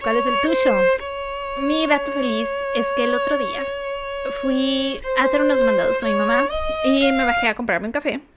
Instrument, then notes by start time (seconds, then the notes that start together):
violin
0.00 C#5
0.48 C5
1.00 C#5
5.03 C5
6.01 C#5
6.50 D#5
7.00 F5